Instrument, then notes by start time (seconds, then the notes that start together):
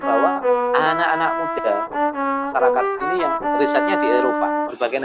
trombone
0.01 C#4
0.41 B3
0.84 E4
1.93 D4
2.13 C#4
2.58 B3
2.77 G4
3.00 F#4
3.19 E4
3.43 D4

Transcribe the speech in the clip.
bahwa anak-anak muda masyarakat ini yang risetnya di Eropa, berbagai